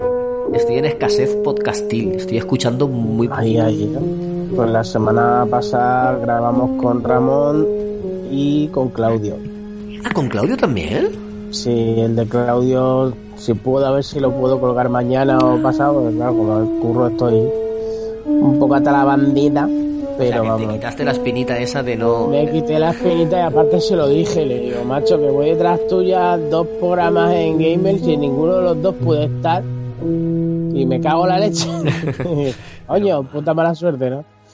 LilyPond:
\new Staff \with { instrumentName = "tuba" } { \time 4/4 \tempo 4 = 60 b8 ais8 gis4 fis4 cis8 dis8 | f8 fis8 gis4 cis'8 c'8 ais8 gis8 | fis4 gis2.~ | gis2~ gis16 cis'4 dis'8.~ |
dis'16 e'4 a4 d'4.~ d'16 | cis'4 b4 ais4 b8 a8 | gis4 a2 gis8 e8 | b4 b,4 e2 | }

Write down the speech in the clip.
estoy en escasez podcastil. Estoy escuchando muy poco. Ahí, ahí. ¿eh? Pues la semana pasada grabamos con Ramón y con Claudio. Ah, con Claudio también. Sí, el de Claudio, si puedo, a ver si lo puedo colgar mañana o pasado, porque claro, como el curro estoy un poco hasta la bandita, pero o sea, que te vamos. quitaste la espinita esa de no. Me quité la espinita y aparte se lo dije, le digo, macho, que voy detrás tuya dos programas en Gamers y en ninguno de los dos pude estar y me cago en la leche. Coño, puta mala suerte, ¿no?